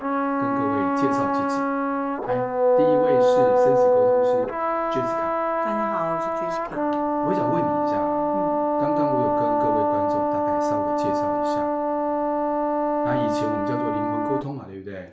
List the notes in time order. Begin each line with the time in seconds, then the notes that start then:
0.00 C#4
2.25 B3
4.48 E4
6.71 D4